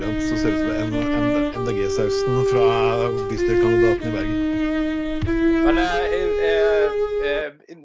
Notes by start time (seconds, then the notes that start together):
0.00 D#4
0.91 D4
1.54 G4
3.37 F4
3.99 D#4
5.26 E4
5.89 G#4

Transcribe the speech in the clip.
grønt. Så ser det ut som MDG-sausen fra bystyrekandidaten i Bergen. Men eh, eh, eh,